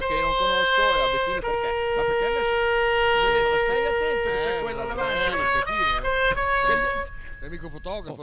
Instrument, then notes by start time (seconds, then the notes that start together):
oboe
0.00 C5
1.42 A#4
4.97 C5
5.31 C#5
5.65 D#5
6.03 C5
6.35 C#5